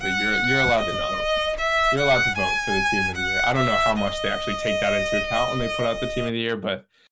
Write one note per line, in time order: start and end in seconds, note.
0.00 0.77 F#5
0.77 1.56 D#5
1.58 1.97 E5
1.97 2.34 F#5
2.34 3.13 G#5
3.14 3.54 F#5
3.55 3.94 E5
3.95 6.30 D#5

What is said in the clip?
but you're you're allowed to vote. You're allowed to vote for the team of the year. I don't know how much they actually take that into account when they put out the team of the year, but